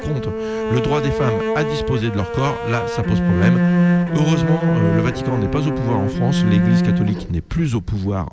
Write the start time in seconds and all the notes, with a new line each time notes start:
0.00 A3
2.02 A#3
3.04 F3
4.09 E3
5.13 C3
6.13 F3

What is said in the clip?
contre, le droit des femmes à disposer de leur corps, là, ça pose problème. Heureusement, euh, le Vatican n'est pas au pouvoir en France, l'Église catholique n'est plus au pouvoir